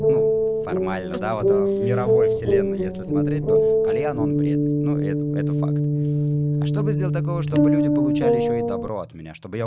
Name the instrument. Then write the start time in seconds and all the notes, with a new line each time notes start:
tuba
0.00 A3
0.70 F#3
1.41 G3
2.05 A3
2.46 G3
2.77 F#3
3.07 D3
3.45 A3
4.13 D3
7.53 D4
8.20 A#3